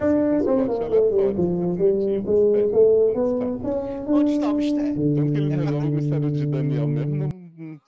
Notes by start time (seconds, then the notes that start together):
0.00 D4
0.46 C4
0.67 A#3
0.89 A3
1.11 G3
1.37 F3
1.78 G3
2.26 G#3
2.72 A3
3.14 B3
3.63 C#4
4.06 D4
4.95 D3